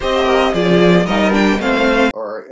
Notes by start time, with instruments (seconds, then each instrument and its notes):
0.00 cello C4, viola G4, violin C5 D#5
0.24 violin A#4
0.53 cello F3, viola F4, violin G#4 D5
1.05 cello G3, viola D#4, violin A#4 D#5
1.31 viola D4, violin G5
1.58 cello A3, viola C4, violin C5 F5